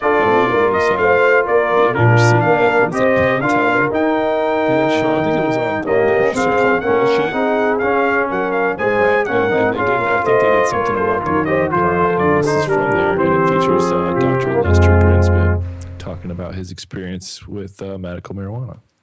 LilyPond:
<<
  \new Staff \with { instrumentName = "trumpet" } { \time 4/4 \tempo 4 = 123 d''4. dis''8 f''4 d''4 | ais'4 f''4 dis''4 f''4 | g''1 | dis''4 f''4 fis''2 |
f''4 fis''8 f''8 gis''4 fis''4 | f''4 dis''4 cis''8 c''8 cis''8 dis''8 | c''4 d''8 c''8 ais'4 c''4 | gis'4 g'4 f'2 | }
  \new Staff \with { instrumentName = "horn" } { \time 4/4 a'4 ais'4 c''4 ais'4 | f'4 ais'4 c''4 ais'4~ | ais'1 | g'4 gis'4 ais'4 gis'4~ |
gis'4 ais'4 c''4 ais'4 | gis'8 ais'8 c''4 ais'8 a'8 ais'8 c''8 | a'2 g'2~ | g'8 f'4 e'8 c'2 | }
  \new Staff \with { instrumentName = "trombone" } { \time 4/4 f'1 | d'2 g'4 f'4 | dis'1 | ais4 c'4 cis'4 dis'4 |
cis'2 gis'4 cis'8 dis'8 | f'2.~ f'8 g'8 | f'4. dis'8 d'4 c'4~ | c'4.~ c'16 ais16 gis2 | }
  \new Staff \with { instrumentName = "tuba" } { \time 4/4 d'8 c'8 ais4 a4 ais4 | ais,4 ais4 c'4 d'4 | dis'2~ dis'8 dis8 dis'4 | cis'4 c'4 ais4 c'4 |
cis'4 fis4 gis4 ais8 c'8 | cis'4 a4 ais4 dis4 | f4 d4 g8 f8 e4 | f4 c4 f,2 | }
>>